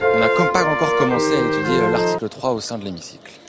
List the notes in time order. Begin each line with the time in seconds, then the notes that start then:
0.00 A3 F4 C5 F5
0.55 A#3 A#4 D5
1.09 D#3 G4 C5
1.64 F3 F4 A4
1.94 D#4